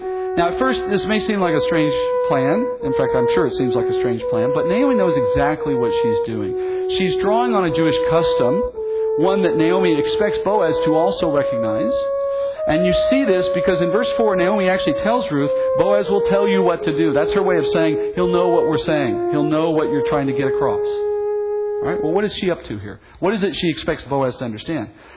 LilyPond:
\new Staff \with { instrumentName = "horn" } { \time 4/4 \tempo 4 = 86 fis'2 b'2 | ais'4 fis'4 b'2 | ais'4 fis'2 b'4~ | b'8 a'2~ a'8 b'4 |
cis''2 dis''4 cis''4~ | cis''2 c''4 ais'4 | gis'2 ais'4 f'4 | ais'4 gis'2. | }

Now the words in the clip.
Now, at first, this may seem like a strange plan. In fact, I'm sure it seems like a strange plan, but Naomi knows exactly what she's doing. She's drawing on a Jewish custom, one that Naomi expects Boaz to also recognize. And you see this because in verse 4, Naomi actually tells Ruth, Boaz will tell you what to do. That's her way of saying, he'll know what we're saying. He'll know what you're trying to get across. All right? Well, what is she up to here? What is it she expects Boaz to understand?